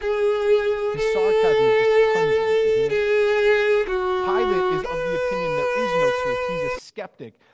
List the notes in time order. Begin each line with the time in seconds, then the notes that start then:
0.01 G#4
0.96 A4
2.89 G#4
3.87 F#4
4.84 B4